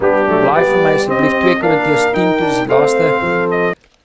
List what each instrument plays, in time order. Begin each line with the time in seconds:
0.00 tuba G3, trombone B3, horn D4, trumpet G4
0.26 tuba F#3, trombone A3
0.51 tuba G3, trombone B3, horn G4, trumpet D5
1.05 trombone C4, tuba C4, trumpet D#5
1.60 tuba A#3, trombone D4, horn A#4, trumpet F5
2.12 tuba D#4, trombone D#4, trumpet G5
2.40 trombone D4
2.67 tuba A3, trombone C4, horn C5, trumpet F5
3.21 tuba F3, horn A4
3.50 trumpet D#5